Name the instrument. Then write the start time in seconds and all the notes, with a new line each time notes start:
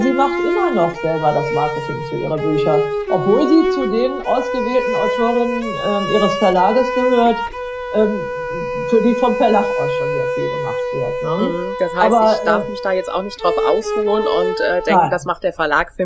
violin
0.00 F4
0.94 A#4
2.37 G#4
3.06 F#4
4.23 B4
5.61 C#5
6.55 B4
7.27 A#4
7.51 B4
13.38 A4
13.83 G#4
14.05 A4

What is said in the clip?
sie macht immer noch selber das Marketing für ihre Bücher, obwohl sie zu den ausgewählten Autorinnen äh, ihres Verlages gehört, für die vom Verlag aus schon sehr viel gemacht wird. Ne? Mhm. Das heißt, Aber, ich darf äh, mich da jetzt auch nicht drauf ausruhen und äh, denken, nein. das macht der Verlag für